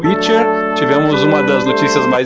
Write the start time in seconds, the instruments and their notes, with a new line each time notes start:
0.00 tuba F#3, trombone A3, horn D4, trumpet A4
1.08 trombone G3, tuba G3, trumpet B4
1.63 trombone A3, trumpet C5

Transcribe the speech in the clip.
Witcher, tivemos uma das notícias mais